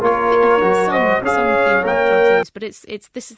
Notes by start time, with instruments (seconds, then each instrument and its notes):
0.00 tuba A#3, trombone F4, horn A#4, trumpet C#5
0.60 tuba F#3, trombone F#4
0.91 horn C5, trumpet D#5
1.21 tuba C#4, trombone G#4, horn C#5, trumpet F5
1.82 tuba A#3, trombone A#4, trumpet G5